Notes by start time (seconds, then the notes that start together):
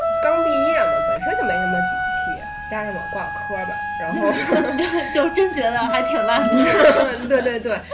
0.00 E5
1.19 F#5
2.36 G#5
5.86 E5